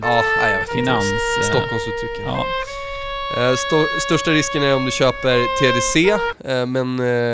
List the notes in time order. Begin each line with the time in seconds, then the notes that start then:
0.02 A4
0.67 A#4
2.33 C5
2.65 C#5
5.29 C5
6.03 A#4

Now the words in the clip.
Ja, nej, jag vet Finans, inte. eh, Stockholmsuttrycken. Ja. Eh, största risken är om du köper TDC, eh, men